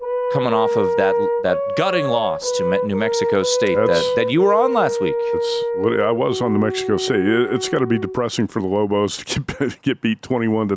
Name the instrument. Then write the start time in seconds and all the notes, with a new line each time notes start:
horn
0.00 B4
0.48 A#4
1.45 C#5
2.42 B4
2.91 A#4
3.39 B4
4.36 A#4
6.26 F#4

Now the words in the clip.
coming off of that that gutting loss to New Mexico State that, that you were on last week. It's what I was on New Mexico State. It, has got to be depressing for the Lobos to get, get beat 21 to